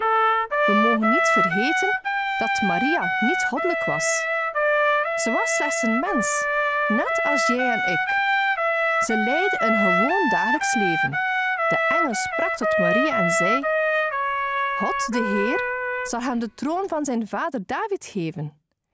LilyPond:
\new Staff \with { instrumentName = "trumpet" } { \time 4/4 \tempo 4 = 119 a'4 d''4 e''4 fis''4 | g''2 fis''4 e''4~ | e''4 d''4 e''2 | d''2 e''4 fis''4 |
g''4 e''4 fis''4 e''4 | a''4 g''4 fis''4 e''4 | fis''8 e''8 dis''4 e''4 dis''4 | cis''2 b'2 | }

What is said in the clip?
We mogen niet vergeten dat Maria niet goddelijk was. Ze was slechts een mens, net als jij en ik. Ze leidde een gewoon dagelijks leven. De engel sprak tot Maria en zei: God, de Heer, zal hem de troon van zijn vader David geven.